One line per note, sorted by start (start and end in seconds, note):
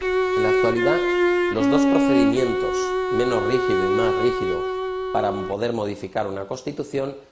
0.01 0.75 F#4
0.75 1.54 F4
1.58 2.36 C#4
2.36 5.52 F#4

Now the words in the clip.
En la actualidad, los dos procedimientos, menos rígido y más rígido, para poder modificar una Constitución